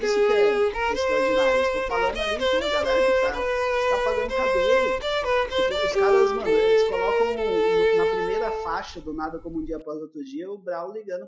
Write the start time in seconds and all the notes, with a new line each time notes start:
0.00 G#4
0.73 A#4
0.94 C5
1.89 A#4
2.15 D#5
2.39 C5
2.61 D5
2.84 C5
3.33 B4
4.29 C5
5.02 D5
5.24 B4
5.50 C5
5.71 D5
5.93 G4
6.44 A4
6.91 A#4
7.36 A4